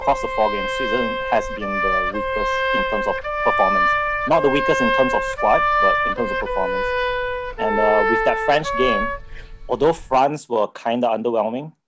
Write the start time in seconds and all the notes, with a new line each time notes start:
0.00 C5
1.60 D5
2.13 C5
3.23 D5
4.31 C5
5.36 D5
6.16 C5
6.45 B4
7.57 A4
8.63 C#5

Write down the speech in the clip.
across the four games, Switzerland has been the weakest in terms of performance. Not the weakest in terms of squad, but in terms of performance. And uh, with that French game, although France were kind of underwhelming,